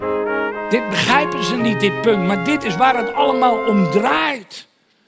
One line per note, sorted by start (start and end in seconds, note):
0.00 1.05 G#3
0.00 0.26 C4
0.00 0.52 D#4
0.00 0.25 G#4
0.25 0.53 C#4
0.25 0.51 A#4
0.51 1.07 D#4
0.51 2.61 G#4
0.51 1.04 C5
1.05 1.59 F3
1.05 1.58 F4
1.05 1.57 C#5
1.57 2.06 C3
1.57 2.10 D#4
1.57 2.07 D#5
2.06 2.59 C#4
2.06 3.15 C#4
2.06 2.60 F5
2.61 3.15 A#3
2.61 3.14 A#4
2.61 3.14 F#5
3.14 4.21 A3
3.14 4.21 C4
3.14 4.20 C5
3.14 4.19 F5